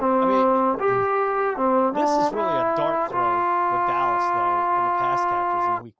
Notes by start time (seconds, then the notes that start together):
0.00 C4
0.79 G4
1.56 C4
1.93 D4
2.33 E4
3.11 F4